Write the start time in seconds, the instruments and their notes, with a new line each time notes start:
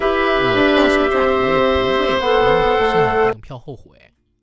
0.00 bassoon E4, clarinet G4, oboe B4, flute E5
0.53 bassoon D4
1.10 bassoon C4, oboe C5
2.20 bassoon B3, clarinet A4, flute F#5
2.79 bassoon A3